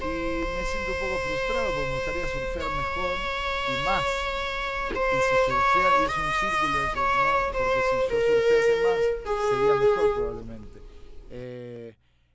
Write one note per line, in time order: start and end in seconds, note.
0.00 2.60 C5
2.60 4.91 C#5
4.95 5.49 C5
5.49 6.07 C#5
6.08 6.94 D#5
6.94 7.52 C#5
7.53 8.09 C5
8.09 9.25 A#4
9.25 10.40 G#4